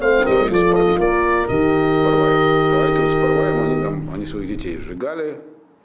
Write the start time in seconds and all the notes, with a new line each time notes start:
0.00 A3 C4 C5 F5
0.23 G3 A#4 D#5
0.48 F3 F4 A4 D5
0.74 D#5
0.97 A#3 A#4 D5
1.47 D#3 G4 D#5